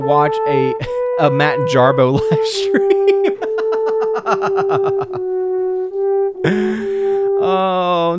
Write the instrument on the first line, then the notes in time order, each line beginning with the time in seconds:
horn
0.00 A4
0.83 B4
2.12 A4
2.52 G4
3.38 A4
4.23 G4
5.06 F#4
5.90 G4
6.34 F#4
6.76 G4